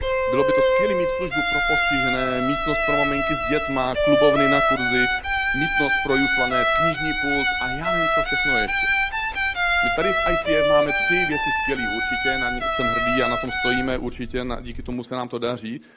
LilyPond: \new Staff \with { instrumentName = "violin" } { \time 4/4 \tempo 4 = 138 c''2. f''4~ | f''4 e''2.~ | e''4 d''4 e''4 fis''4 | g''2 fis''4 e''4 |
fis''2 e''4 fis''4 | g''4 a''8 g''8 f''4 e''4 | d''4 g''4 a''4 fis''4~ | fis''4 e''2 fis''4 | }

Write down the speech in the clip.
bylo by to skvělé mít službu pro postižené, místnost pro maminky s dětma, klubovny na kurzy, místnost pro Youth Planet, knižní pult a já nevím, co všechno ještě. My tady v ICF máme tři věci skvělé určitě, na ně jsem hrdý a na tom stojíme určitě, na, díky tomu se nám to daří.